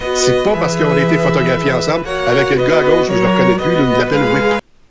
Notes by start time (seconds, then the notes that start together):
0.00 B3 F#4 B4 D#5
0.53 E3 G#4 E5
2.03 A#3 F#4 C#5 F#5
2.56 B3 B4 D#5
3.07 F#3 A#4 C#5
3.57 B3 B4 D#5
4.10 G#3 G#4 F5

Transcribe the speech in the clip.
C'est pas parce qu'on a été photographiés ensemble avec le gars à gauche, je le reconnais plus, là, il l'appelle Whip.